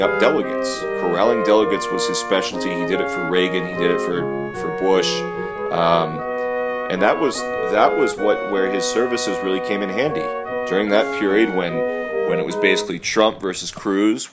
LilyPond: <<
  \new Staff \with { instrumentName = "trumpet" } { \time 4/4 \tempo 4 = 149 f''4 dis''2. | d''2~ d''16 dis''4 f''8.~ | f''16 dis''2 cis''4.~ cis''16~ | cis''2.~ cis''16 dis''8.~ |
dis''4~ dis''16 cis''4 dis''4 f''8.~ | f''16 fis''4 dis''2~ dis''8.~ | dis''4 cis''4 dis''4 f''4 | fis''4 dis''2 b'4 | }
  \new Staff \with { instrumentName = "horn" } { \time 4/4 b'4 c''4 ais'4 c''4 | ais'2~ ais'16 gis'4.~ gis'16~ | gis'16 ais'4 gis'8 fis'8 f'4 ais'8.~ | ais'16 b'4 ais'8 b'8 cis''8 ais'8 b'8.~ |
b'4~ b'16 gis'8 ais'8 b'4.~ b'16~ | b'16 cis''4 b'2~ b'8.~ | b'4 cis''4 b'8 ais'8 gis'4 | ais'4 fis'8 gis'8 ais'4 gis'4 | }
  \new Staff \with { instrumentName = "trombone" } { \time 4/4 gis'4 g'2 f'4~ | f'2~ f'16 dis'4 cis'8.~ | cis'4~ cis'16 c'4 gis4 fis'8.~ | fis'16 gis'2 fis'4.~ fis'16~ |
fis'4~ fis'16 e'4 fis'4 gis'8.~ | gis'16 fis'2.~ fis'8.~ | fis'2. cis'4~ | cis'4 b4 ais4 dis'4 | }
  \new Staff \with { instrumentName = "tuba" } { \time 4/4 g4 c'4 g4 a4 | ais2~ ais16 c'4 cis'8.~ | cis'16 fis4 gis4 cis4 fis8.~ | fis16 f4 fis8 gis8 ais8 fis8 b8.~ |
b4~ b16 cis'4 b8 a8 gis8.~ | gis16 ais4 b2~ b8.~ | b4 ais4 b4 cis'4 | fis4 b4 g4 gis4 | }
>>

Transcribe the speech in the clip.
up delegates. Corralling delegates was his specialty. He did it for Reagan. He did it for for Bush, um, and that was that was what where his services really came in handy during that period when when it was basically Trump versus Cruz